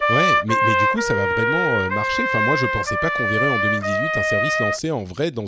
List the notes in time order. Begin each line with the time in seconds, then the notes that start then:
0.00 D5
0.48 C5
0.97 A#4
1.90 C5
2.86 D5
3.82 D#5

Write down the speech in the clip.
Ouais, mais, mais du coup, ça va vraiment euh, marcher. Enfin, moi, je pensais pas qu'on verrait en 2018 un service lancé en vrai dans